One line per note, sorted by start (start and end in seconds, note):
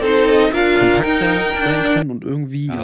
0.00 0.50 C4
0.00 0.53 D#4
0.00 0.51 A4
0.00 0.28 C5
0.28 0.53 D#5
0.52 1.02 D4
0.52 1.02 F4
0.52 2.03 A#4
0.52 1.02 F5
1.02 1.52 D#4
1.02 1.53 D#4
1.02 2.02 G5
1.52 2.03 D4